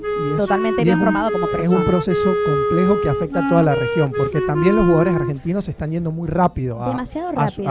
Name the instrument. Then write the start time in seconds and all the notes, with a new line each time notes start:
clarinet
0.00 G#4
0.44 F#4
0.83 D#4
1.24 G#4
1.67 A4
2.06 G#4
3.28 C#4
3.67 A#4
4.10 G#4
4.31 F#4
4.51 F4